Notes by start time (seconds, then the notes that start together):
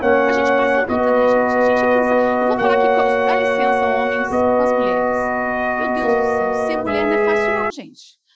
0.00 A#3 C#4 C#5 F#5
0.87 B3 F#4 B4 D#5
2.57 A#3 C#5 F#5
4.30 B3 B4 D#5
6.02 A#3
6.85 G#3 G#4 E5